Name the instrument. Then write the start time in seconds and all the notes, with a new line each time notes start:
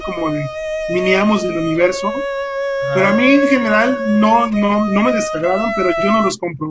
violin
0.00 D#5
1.79 C#5
4.52 D#5
5.43 E5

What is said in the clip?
como de mini amos del universo. Pero a mí en general no, no, no me desagradan, pero yo no los compro,